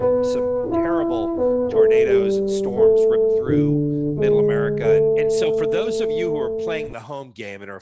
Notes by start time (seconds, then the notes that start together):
0.00 B3
0.71 E4
1.37 B3
1.72 A3
2.06 G3
2.76 A3
3.48 D3
4.16 G#3
4.82 A3